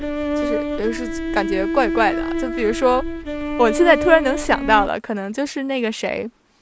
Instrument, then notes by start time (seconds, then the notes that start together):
viola
0.00 D4
0.82 E4
3.24 D4
4.48 C#4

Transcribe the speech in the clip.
就是就是感觉怪怪的。就比如说，我现在突然能想到的，可能就是那个谁，